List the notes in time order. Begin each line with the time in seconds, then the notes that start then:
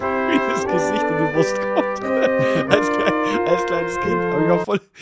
0.00 C4 E4 G4 C5
0.66 B3 D4 D5
0.98 A4
1.33 G3 G4 B4
2.01 C4 C5 D#5
2.66 D4 F4 A#4 D5
3.00 D#4
3.32 F4 C5
4.00 F3 A4
4.36 D#4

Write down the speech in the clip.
wie das Gesicht in die Wurst kommt. als, klein, als kleines Kind. Aber ich war voll,